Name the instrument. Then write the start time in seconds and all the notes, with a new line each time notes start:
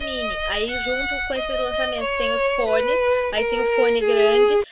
violin
0.00 D#5
0.68 F#5
1.35 D#5
1.99 C#5
2.66 B4
3.35 A#4
4.00 G#4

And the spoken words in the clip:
Mini. Aí, junto com esses lançamentos, tem os fones, aí tem o fone grande.